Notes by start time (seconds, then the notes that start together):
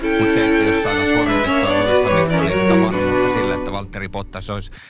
0.00 C#4 E4 A4 G5
0.82 D4 F#5
1.25 G#3 B4 E5
1.43 A#3 C#4 C#5
1.67 B3 D4 D5
1.86 F#4 B4
2.05 E3 G4 C#5
2.29 C#4 A#4 D5
2.40 G#4 E5
2.47 F#4 A#4 C#5
2.53 F#3
2.69 E4
2.89 B2 D4 F#4 B4